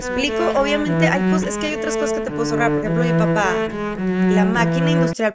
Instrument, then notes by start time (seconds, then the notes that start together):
cello
0.01 B3
0.27 A3
0.57 G#3
0.86 E3
1.13 F#3
1.44 G#3
1.70 A3
2.28 D3
2.85 E3
3.41 A3
3.70 G#3
3.97 F#3
4.56 E3